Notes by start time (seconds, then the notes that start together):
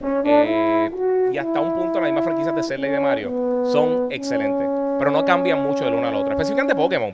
0.01 C#4
0.24 D4
0.45 E4
0.92 F#4
1.35 E4
2.75 C#4
3.23 B3
4.15 C#4